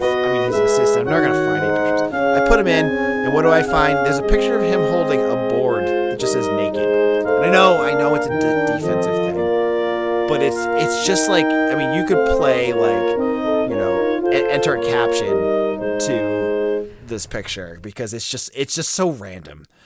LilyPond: <<
  \new Staff \with { instrumentName = "clarinet" } { \time 4/4 \tempo 4 = 114 dis''4 e''4 fis''2 | f''4 gis''4. fis''8 f''4 | dis''2~ dis''8. c''4 dis''16~ | dis''8. c''4 f''2 g''16~ |
g''8. dis''4 d''2~ d''16 | f''4 g''2 f''8 dis''8 | cis''4 dis''4 cis''4 c''4 | cis''4 dis''4 c''2 | }
  \new Staff \with { instrumentName = "horn" } { \time 4/4 b'2 cis''4 c''4 | gis'1~ | gis'2.~ gis'8. ais'16~ | ais'8. gis'4 c''4 ais'4~ ais'16~ |
ais'8. a'4 ais'2~ ais'16~ | ais'2. c''4 | ais'4. a'8 ais'4 a'4 | ais'2 gis'2 | }
  \new Staff \with { instrumentName = "horn" } { \time 4/4 fis'4 gis'4 fis'4 dis'4 | cis'4 dis'8 cis'8 dis'4 cis'4 | c'2~ c'8. f'4 dis'16~ | dis'2~ dis'8. d'4 dis'16~ |
dis'16 d'8 c'8 f'2~ f'8.~ | f'4 dis'2 c'4 | f'4 dis'4 f'2~ | f'4 dis'2. | }
  \new Staff \with { instrumentName = "tuba" } { \time 4/4 b4 gis4 dis4 gis4 | cis'4 c'2 cis'4 | gis2.~ gis8. g16~ | g8. gis4 a4 ais4 dis16~ |
dis8. f4 ais2~ ais16~ | ais4 dis'2 a4 | ais4 c'4 cis'8 dis'8 f'4 | ais4 g4 gis2 | }
>>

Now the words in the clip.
F- I mean, he's an assistant. I'm never gonna find any pictures. I put him in, and what do I find? There's a picture of him holding a board that just says naked. And I know, I know, it's a d- defensive thing, but it's it's just like, I mean, you could play like, you know, a- enter a caption to this picture because it's just it's just so random.